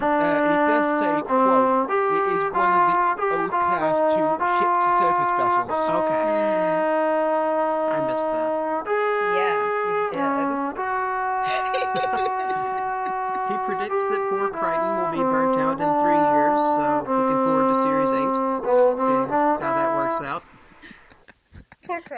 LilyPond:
\new Staff \with { instrumentName = "trombone" } { \time 4/4 \tempo 4 = 95 d'2 c'4 g'4 | f'4 g'8 f'8 dis'4 f'4~ | f'4 dis'2.~ | dis'2 gis'2 |
cis'4 fis'2.~ | fis'2 g'4 e'4 | c'4 d'2 c'4~ | c'4. b8 c'8 d'8 e'4 | }